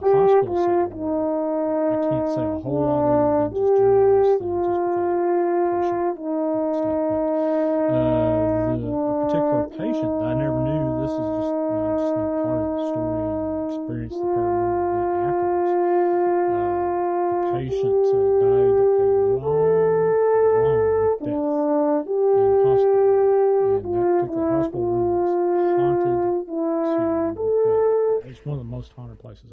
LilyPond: \new Staff \with { instrumentName = "horn" } { \time 4/4 \tempo 4 = 68 g'8 f'8 dis'2 d'4 | g'4 f'2 dis'4~ | dis'2 d'4 dis'4~ | dis'1 |
f'1 | g'2 a'2 | d'4 g'2 f'8 e'8 | f'2 e'4 a'4 | }